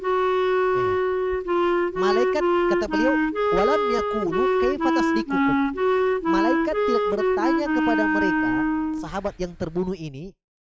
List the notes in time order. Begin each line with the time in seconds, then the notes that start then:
0.00 F#4
1.44 F4
1.91 F#4
2.37 F4
2.87 D#4
3.32 G#4
4.28 F#4
4.76 E4
5.25 C#4
5.73 F#4
6.20 E4
6.70 G#4
7.15 F#4
7.38 E4
7.62 D#4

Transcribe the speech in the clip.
Iya. Malaikat kata beliau, walam yakulu kaifa tasdikukum malaikat tidak bertanya kepada mereka, sahabat yang terbunuh ini,